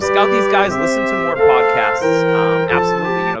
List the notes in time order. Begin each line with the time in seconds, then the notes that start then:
0.00 G3 G4 B4 D5
0.68 C4 C5 E5
1.35 A3 A4 F5
2.01 E3 A#4 G5
2.67 F3 A4 A5
3.03 G4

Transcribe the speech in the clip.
scout these guys, listen to more podcasts. Um, absolutely. You know,